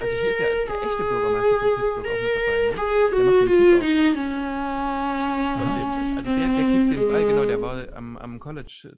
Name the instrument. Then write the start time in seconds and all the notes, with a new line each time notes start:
viola
0.00 A#4
0.67 G#4
2.04 A#4
2.77 G#4
3.12 F#4
3.46 F4
3.81 D#4
4.14 C#4
6.24 C4
6.96 G#3